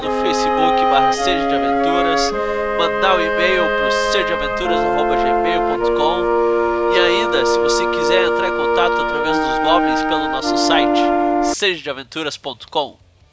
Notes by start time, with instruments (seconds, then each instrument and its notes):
0.00 bassoon C4, clarinet G#4, oboe D#5, flute G#5
0.57 flute G5
1.16 bassoon C#4, flute F5
1.78 oboe C#5
2.31 bassoon G#3, oboe C5, flute D#5
4.62 bassoon A3, clarinet F4, flute F5
5.78 bassoon A#3, oboe A#4, flute D5
9.25 clarinet D#4, bassoon D#4, flute G5
10.41 bassoon D4, clarinet F4, flute F5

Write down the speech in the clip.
no Facebook barra Seja de Aventuras, mandar um e-mail pro sejadeaventuras.gmail.com e ainda, se você quiser entrar em contato através dos goblins pelo nosso site, sejadeaventuras.com.